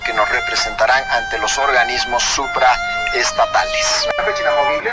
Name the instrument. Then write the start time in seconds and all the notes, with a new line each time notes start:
violin
0.00 F5
0.84 G5
2.41 F5
3.19 D#5
4.00 D5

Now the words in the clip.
que nos representarán ante los organismos supraestatales. ¿La fecha inamovible